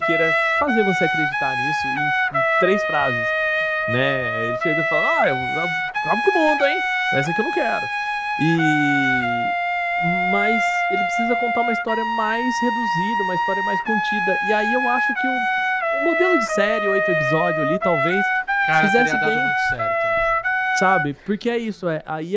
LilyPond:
\new Staff \with { instrumentName = "trumpet" } { \time 4/4 \tempo 4 = 91 e''4 fis''4 gis''4 fis''8 e''8 | dis''2. e''4 | fis''4 gis''4 fis''4 gis''4~ | gis''4 fis''4 f''2~ |
f''2 ais''2~ | ais''4 gis''2 fis''4 | e''4 dis''2 e''8 fis''8 | g''4 fis''4 e''4 fis''4 | }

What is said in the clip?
queira fazer você acreditar nisso em, em três frases, né? Ele chega e fala: "Ah, eu, eu acabo com o mundo, hein? Essa aqui eu não quero". E mas ele precisa contar uma história mais reduzida, uma história mais contida. E aí eu acho que o, o modelo de série, oito episódios ali, talvez Cara, fizesse teria dado bem- muito certo. Sabe? Porque é isso, é, aí